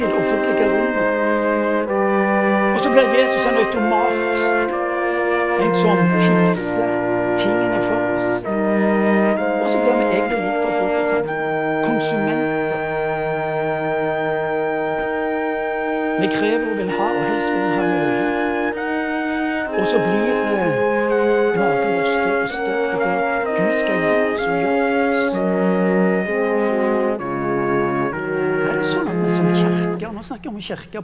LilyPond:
<<
  \new Staff \with { instrumentName = "trumpet" } { \time 4/4 \tempo 4 = 64 c''2 d''4 dis''4 | f''4 d''4 c''4 ais'4~ | ais'4 dis''4 f''2 | g''1~ |
g''2 ais''4 gis''4 | fis''4 gis''4. fis''8 f''4 | fis''8 f''8 dis''4 f''4 dis''4~ | dis''4 cis''4 ais'4 gis'4 | }
  \new Staff \with { instrumentName = "horn" } { \time 4/4 g'4 c''4 b'4 c''4~ | c''4. ais'4 a'8 f'4~ | f'4 ais'4 c''4 ais'4~ | ais'1~ |
ais'1~ | ais'4 gis'4 c''4 cis''4 | ais'4. gis'4. ais'4 | gis'8 fis'8 f'4 fis'4 f'4 | }
  \new Staff \with { instrumentName = "horn" } { \time 4/4 dis'2 g'2 | f'2~ f'8 dis'8 d'4~ | d'4 dis'2 d'4 | dis'1~ |
dis'2 f'2 | dis'2 gis'2 | cis'4 dis'4 cis'2 | c'4 gis4 fis4 gis4 | }
  \new Staff \with { instrumentName = "cello" } { \time 4/4 c'4 gis4 g4 c'4 | a4 ais4 f4 ais,4~ | ais,4 g4 gis4 ais4 | dis1 |
dis'2 d'2 | dis'4 c'4 gis4 cis'4 | ais4 c'4 cis'4 fis4 | gis4 cis4 dis4 f4 | }
>>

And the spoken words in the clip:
i det offentlige rommet. Og så blir Jesus en automat. En som fikser tingene for oss. Og så blir vi egentlig lik forbrukersamfunnet konsumenter. Vi krever og vil ha, og helst vil vi ha mye. Og så blir eh, magen vår større og større på det Gud skal gi oss og gjøre for oss. Er det sånn at vi som kirke, og nå snakker jeg om kirke